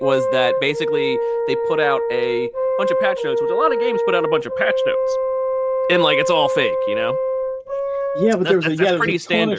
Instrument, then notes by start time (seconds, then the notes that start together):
horn
0.00 C5
0.65 A#4
2.54 C5
3.17 A#4
4.48 C5
7.66 C#5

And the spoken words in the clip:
Was that basically they put out a bunch of patch notes, which a lot of games put out a bunch of patch notes, and like it's all fake, you know. Yeah, but there was a, yeah, that's there was pretty a ton standard.